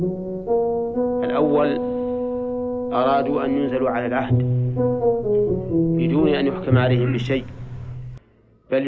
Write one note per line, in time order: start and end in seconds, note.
0.00 0.47 F#3
0.47 0.94 A#3
0.94 4.27 B3
4.29 4.76 B2
4.76 5.00 B3
5.00 5.23 A#3
5.23 5.47 G#3
5.48 5.69 F#3
5.69 6.17 E3
6.19 6.66 F#3
6.70 7.18 B2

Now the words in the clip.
الأول أرادوا أن ينزلوا على العهد بدون أن يحكم عليهم بشيء بل